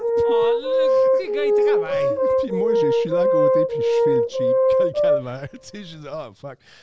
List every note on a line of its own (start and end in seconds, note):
0.00 0.61 A#4
0.62 1.23 C5
1.24 1.85 G#4
1.85 2.16 C#5
2.16 2.46 C5
2.49 3.08 A#4
3.08 3.68 C5
3.68 4.30 A#4
4.32 4.93 C5
4.94 5.24 D5